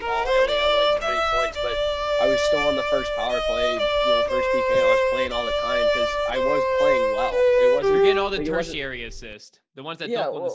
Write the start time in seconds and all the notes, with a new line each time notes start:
0.00 A#4
0.25 C5
0.47 D5
1.01 E5
1.54 D5
3.29 D#5
3.79 D5
4.28 C5
5.31 D5
6.33 C5
7.31 B4
7.81 G4